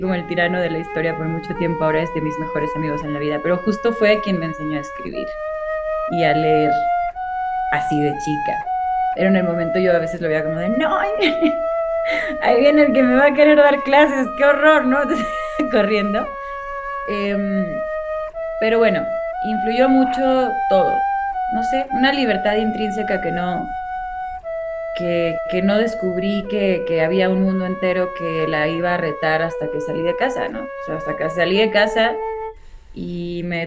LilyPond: \new Staff \with { instrumentName = "flute" } { \time 4/4 \tempo 4 = 59 gis'4. ais'8 b'4 cis''4~ | cis''4 dis''4 f''4 fis''4 | gis''8 fis''8 e''4 dis''4 e''4 | dis''4 cis''4 dis''2 |
cis''4 dis''4 e''4 fis''4 | g''4 fis''8 g''16 fis''2~ fis''16 | e''2 b'4 cis''4~ | cis''4 b'4 cis''4 a'4 | }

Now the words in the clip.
como el tirano de la historia por mucho tiempo, ahora es de mis mejores amigos en la vida, pero justo fue quien me enseñó a escribir y a leer así de chica. Pero en el momento yo a veces lo veía como de, no, ahí viene el que me va a querer dar clases, qué horror, ¿no? Corriendo. Em, pero bueno, influyó mucho todo. No sé, una libertad intrínseca que no, que, que no descubrí que, que, había un mundo entero que la iba a retar hasta que salí de casa, ¿no? O sea, hasta que salí de casa y me